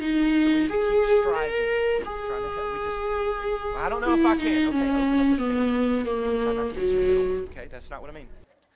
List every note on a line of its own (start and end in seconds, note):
0.00 0.67 D#4
0.69 1.35 G#4
1.35 2.02 A#4
2.05 4.06 G#4
4.06 4.39 E4
4.39 4.71 D#4
4.71 5.38 C#4
5.38 6.05 B3
6.05 6.73 A#3
6.76 7.44 F#3